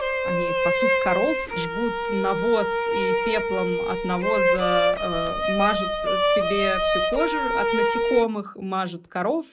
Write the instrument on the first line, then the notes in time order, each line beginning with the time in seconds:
violin
0.00 C5
1.49 A#4
4.21 C5
4.59 D5
4.96 D#5
6.06 D5
6.42 D#5
7.14 A#4